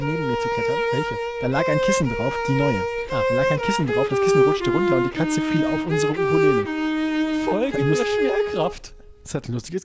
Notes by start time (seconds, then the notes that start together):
0.00 A#4
1.52 C5
2.04 A#4
3.08 C5
3.57 A#4
3.87 G#4
4.10 G4
4.60 F4
5.14 D#4
5.88 G#4
6.16 G4
6.65 D#4
7.70 G#4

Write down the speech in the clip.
neben mir zu klettern. Welche? Da lag ein Kissen drauf, die neue. Ah. Da lag ein Kissen drauf, das Kissen rutschte runter und die Katze fiel auf unsere Ukulele. Folge der Schwerkraft. Das hat ein lustiges